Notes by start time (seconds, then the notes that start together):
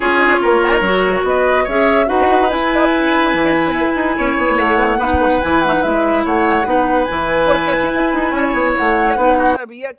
0.00 C#4 F4 G#4 C#5
0.41 A#3 A#4
0.80 F#3 F#4
1.23 B3 B4 D#5
1.64 C#4 G#4 C#5 E5
2.06 D#4 F#4 B4 F#5
2.49 E4 G#5
3.33 E3
3.72 E4
3.95 D#4
4.17 C#4 C#5
4.37 B3
4.58 A3 F#5
4.98 B3 D#4 B4
5.41 E3 E4 G#5
5.62 D#4 F#5
5.82 G#3 E4 E5
6.25 A3 C#5 F#5
6.64 B3 D#4 B4
7.04 E4 G#5
7.10 E3
7.93 E4
8.13 D#4
8.31 C#4 C#5
8.53 B3
8.76 A3 F#5
9.16 B3 D#4 B4
9.37 F#4